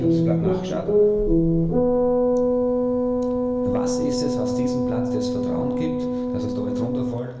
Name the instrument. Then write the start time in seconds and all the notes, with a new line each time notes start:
tuba
0.00 E3
0.43 F#3
0.87 G#3
1.27 E3
1.72 B3